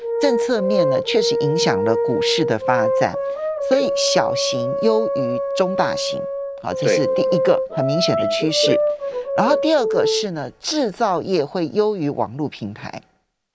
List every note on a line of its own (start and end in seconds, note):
0.00 0.51 A#4
0.54 1.04 C5
1.04 2.58 A#4
2.58 3.09 C5
3.10 3.35 C#5
3.35 3.58 D#5
3.58 6.65 C#5
6.69 7.70 C5
7.70 8.47 E5
8.47 8.98 D5
8.98 9.11 C#5
9.12 9.24 B4
9.24 9.75 C#5
9.78 10.29 A4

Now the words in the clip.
政策面呢确实影响了股市的发展，所以小型优于中大型，好，这是第一个很明显的趋势。然后第二个是呢，制造业会优于网络平台。